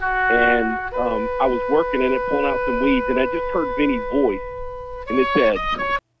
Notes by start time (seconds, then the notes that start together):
0.00 F#4
0.91 B4
5.06 C#5
5.55 D#5
5.77 C#5